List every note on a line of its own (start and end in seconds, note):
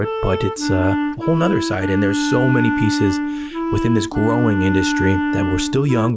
0.00 0.57 A4
0.57 1.15 D4
1.17 1.76 E4
1.77 3.50 D4
3.50 4.09 E4
4.11 5.85 D4
5.85 6.10 E4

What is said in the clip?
it, but it's uh, a whole nother side. And there's so many pieces within this growing industry that we're still young,